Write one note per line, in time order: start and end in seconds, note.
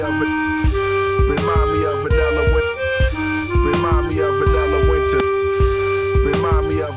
0.02 0.71 D#4
0.71 1.37 G4
1.37 2.06 G#4
2.07 2.76 A#4
2.76 3.10 C5
3.12 3.46 D#4
3.46 4.14 F4
4.14 6.87 G4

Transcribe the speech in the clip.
of it. Remind me of vanilla winter. Remind me of vanilla winter. Remind me of